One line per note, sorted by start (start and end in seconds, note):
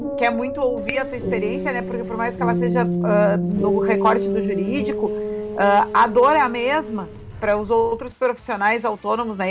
0.00 1.18 C#4
1.24 2.38 F#3
2.38 3.56 F3
3.59 4.76 G3
4.76 7.12 G#3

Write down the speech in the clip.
quer muito ouvir a tua experiência, né, porque por mais que ela seja no recorte do jurídico, a dor é a mesma, para os outros profissionais autônomos, né?